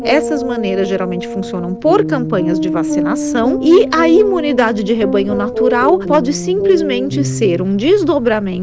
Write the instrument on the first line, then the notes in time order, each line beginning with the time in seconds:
tuba
0.00 A#3
1.83 D#3
2.36 D#4
2.88 D4
3.42 C4
3.94 B3
5.00 C4
5.28 B3
5.53 A3
5.80 G3
6.04 F3
6.58 G3
7.10 C3